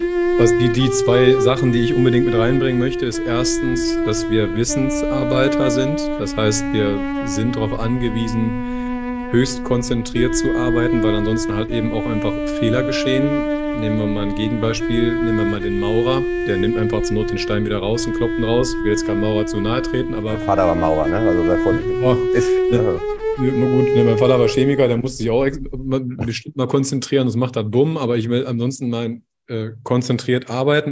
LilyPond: \new Staff \with { instrumentName = "viola" } { \time 4/4 \tempo 4 = 77 f'4 g'4 f'2 | e'2 d'2 | cis'2 b2~ | b4 e'2 d'4~ |
d'2. e'4 | f'2. e'4~ | e'2 dis'4 e'4 | fis'4. gis'16 a'16 gis'2 | }